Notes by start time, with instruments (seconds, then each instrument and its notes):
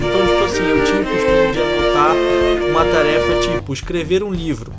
0.00 cello A#3, viola F4, violin A#4 D5
0.51 viola D#4, cello D#4, violin G4 A#4
0.77 cello D4
1.02 cello C4, violin A4 C5
1.53 cello A#3, viola F4, violin A#4 D5
2.05 cello A3, violin C5 D#5
2.58 cello A#3, violin A#4 D5
3.10 cello A#2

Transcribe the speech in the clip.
Então, tipo assim, eu tinha o costume de anotar uma tarefa tipo escrever um livro.